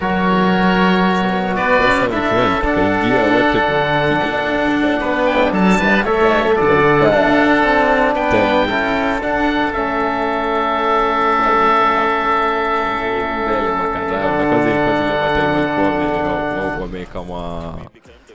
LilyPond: <<
  \new Staff \with { instrumentName = "oboe" } { \time 4/4 \tempo 4 = 114 cis''2. d''4 | e''4 fis''2.~ | fis''2 g''8 a''4 e''8~ | e''8 fis''2. g''8~ |
g''4. fis''4 e''4.~ | e''1~ | e''2. fis''4~ | fis''1 | }
  \new Staff \with { instrumentName = "oboe" } { \time 4/4 ais'2. b'4 | a'1~ | a'4. b'4 a'8 b'8 cis''8~ | cis''8 d''4 a'2 b'8~ |
b'8 a'2.~ a'8~ | a'1~ | a'1~ | a'1 | }
  \new Staff \with { instrumentName = "trombone" } { \time 4/4 fis'1 | e'4 d'2.~ | d'2.~ d'8 a'8~ | a'4. d'2~ d'8~ |
d'8 e'4 d'4 cis'4.~ | cis'1~ | cis'2. d'4~ | d'1 | }
  \new Staff \with { instrumentName = "cello" } { \time 4/4 fis2. b8 cis'8 | d'8 cis'8 d'2 d4 | d'4. b4 fis8 g8 a8~ | a8 d4 d'4 c'4 b8~ |
b8 cis'4 d'4 a4.~ | a1~ | a2. d4~ | d1 | }
>>